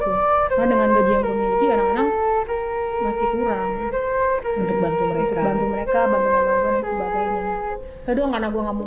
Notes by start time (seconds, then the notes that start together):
0.00 D5
0.49 C5
1.23 A#4
1.96 A4
2.47 A#4
3.92 C5
4.43 A#4
5.86 C5
6.82 G#4